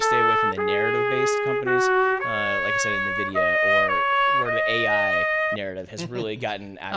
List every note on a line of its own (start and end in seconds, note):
0.00 0.56 A4
0.57 1.65 G#4
1.65 2.19 F#4
2.19 3.31 C#5
3.34 3.88 D#5
3.88 4.43 C#5
4.45 5.56 D#5